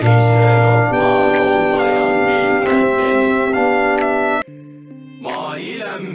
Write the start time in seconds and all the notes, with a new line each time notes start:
0.00 A#2 D4 A#4 F5
0.88 B3 G4 G5
1.78 F5
2.63 C4 E5
2.69 C4
3.53 B3 D4 F5
4.00 E5